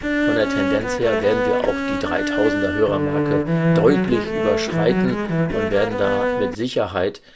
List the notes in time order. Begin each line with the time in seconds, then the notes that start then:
0.02 D4
0.41 C#4
0.82 B3
1.02 A3
1.22 B3
1.65 C#4
2.04 D4
2.86 D3
3.45 E3
3.87 F#3
4.09 G#3
4.26 A3
4.71 E3
4.88 F#3
5.10 G#3
5.29 E3
5.51 A3
5.72 A#3
5.91 B3